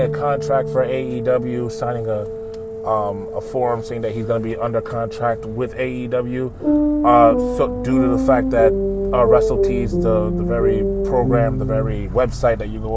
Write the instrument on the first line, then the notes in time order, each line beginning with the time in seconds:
tuba
0.00 A3
6.63 D4
7.29 B3
7.90 C4
8.57 G3
9.22 A3
9.54 G3
9.91 F3
10.58 G3
11.22 C3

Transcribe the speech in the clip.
a contract for AEW, signing a um, a form saying that he's going to be under contract with AEW. Uh, so due to the fact that uh, WrestleTees, the the very program, the very website that you go